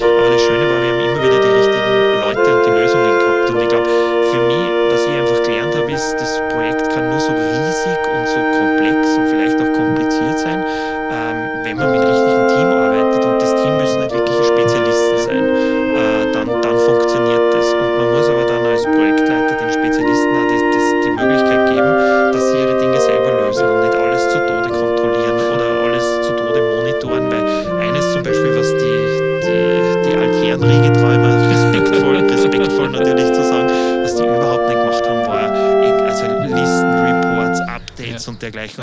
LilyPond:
<<
  \new Staff \with { instrumentName = "clarinet" } { \time 4/4 \tempo 4 = 51 d''4 dis''4 f''4 d''4~ | d''4 g''2.~ | g''2 f''4 dis''4 | d''4 c''4 d''2 |
g''4 ais''4 g''8 f''8 dis''4 | f''4 d''2 dis''8 d''8 | c''2 ais'2 | c''4 d''4 e''4 f''4 | }
  \new Staff \with { instrumentName = "horn" } { \time 4/4 ais'2 c''4 ais'4~ | ais'1~ | ais'2 c''2 | ais'4. a'8 ais'2~ |
ais'2 dis''8 d''8 c''4~ | c''4 ais'2.~ | ais'4 a'4 f'4 g'4 | f'2 g'4 a'4 | }
  \new Staff \with { instrumentName = "clarinet" } { \time 4/4 f'4 g'4 f'2~ | f'4 dis'2.~ | dis'2 c'2 | f'4 dis'4 f'2 |
dis'4 f'4 g'2 | f'2. dis'8 f'8 | g'4 f'8 dis'8 d'2 | c'4 ais2 c'4 | }
  \new Staff \with { instrumentName = "tuba" } { \time 4/4 ais4 g4 a4 ais4~ | ais4 dis'2.~ | dis'2 a2 | ais4 c'4 ais2 |
dis'4 d'4 c'4. ais8 | a4 ais4. a8 g8 f8 | dis4 f4 ais,4 g4 | a4 ais4 g4 f4 | }
>>